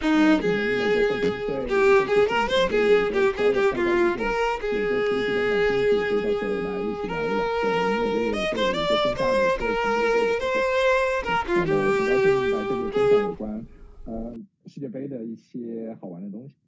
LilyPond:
\new Staff \with { instrumentName = "violin" } { \time 4/4 \tempo 4 = 144 dis'4 gis'2. | g'4 gis'8 ais'8 c''8 gis'4 g'8 | gis'8 g'8 f'4 ais'4 gis'4~ | gis'1~ |
gis'4 ais'2. | dis''8 c''8 d''4 c''4 ais'4~ | ais'4 c''2 ais'8 f'8 | g'2. gis'4 | }